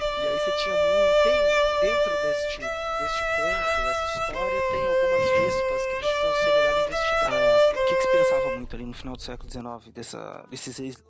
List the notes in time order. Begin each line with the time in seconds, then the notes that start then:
0.00 D5
2.61 E5
4.34 C5
6.02 D5
6.92 E5
7.30 D5
7.75 C5